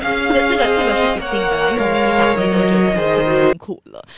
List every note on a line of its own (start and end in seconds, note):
0.00 0.59 C#4
0.00 1.18 G#4
0.00 0.59 F5
0.00 1.19 F5
0.59 1.18 C4
0.59 1.19 D#5
1.18 1.76 A#3
1.18 2.95 A#4
1.18 2.96 C#5
1.18 1.78 F#5
1.78 2.36 G#3
1.78 2.37 F5
2.36 2.95 F#3
2.36 3.53 D#5
2.95 3.53 D#3
2.95 3.24 G#4
2.95 3.53 C5
3.26 3.53 F#4